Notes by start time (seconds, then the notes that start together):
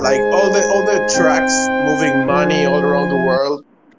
0.00 G#3 D#4 C5 G#5
1.13 C4 G5
2.26 F3 G#5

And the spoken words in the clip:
Like all the all the trucks moving money all around the world,